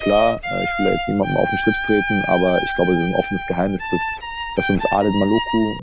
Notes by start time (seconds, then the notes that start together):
0.00 D#5
0.43 F5
1.21 G5
3.79 A5
4.20 A#5
4.56 G5
4.79 A5
5.00 A#5